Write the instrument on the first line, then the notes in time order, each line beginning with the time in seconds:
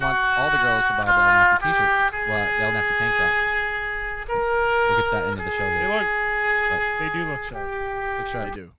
oboe
0.00 F#4
1.06 F4
1.60 G4
2.11 G#4
4.28 A#4
5.38 G#4
7.52 G4